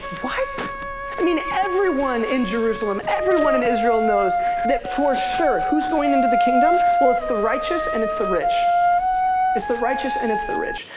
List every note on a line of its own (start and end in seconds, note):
0.01 3.01 C#5
3.03 3.61 D#5
3.61 4.81 F5
4.82 6.01 F#5
6.01 7.19 F5
7.19 8.39 D#5
8.40 8.99 F5
8.99 9.59 F#5
9.59 10.78 G#5